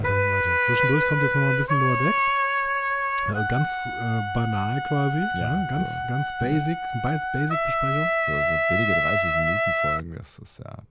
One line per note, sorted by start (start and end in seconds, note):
0.03 1.67 B4
1.67 3.34 C#5
3.34 7.50 F#5
7.50 10.00 E5